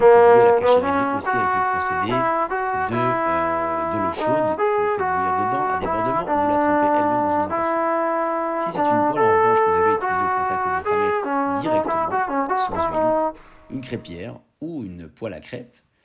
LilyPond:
\new Staff \with { instrumentName = "trombone" } { \time 4/4 \tempo 4 = 144 ais4. b8 cis'4 fis'4~ | fis'4 e'4 fis'4 e'4~ | e'2 dis'4 gis'4 | fis'2 e'4 d'4~ |
d'2 e'2~ | e'4 d'4 a'2 | fis'2 gis'4 cis'4 | dis'8 e'8 fis'8 cis'8 fis'8 e'8 dis'4 | }